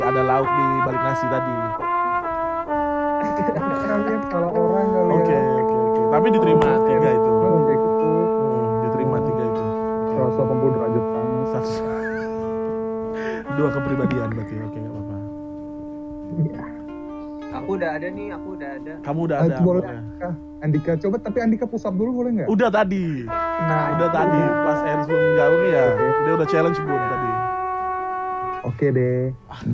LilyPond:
\new Staff \with { instrumentName = "trombone" } { \time 4/4 \tempo 4 = 67 g'8 f'8 e'4 f'8 e'8 d'4 | cis'4 a2.~ | a1~ | a2. cis'4 |
d'1~ | d'1~ | d'2 e'4 d'4 | b'4 a'8 g'8 fis'2 | }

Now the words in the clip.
ada lauk di balik nasi tadi Kalian salah orang kali oke ya. oke oke tapi diterima Oh, tiga itu Kayak gitu. Hmm, diterima Hmm. tiga itu oke oke. 180 derajat banget. Satu. Dua kepribadian berarti. Oke, nggak apa-apa. aku udah ada nih, aku udah ada. Kamu udah Ah, ada. boleh. oke. Ah, Andika coba tapi Andika push up dulu boleh nggak? Udah tadi. Nah, Udah tadi udah. pas Eris belum gabung ya. Oke. Dia udah challenge bun Iya. tadi. Oke deh.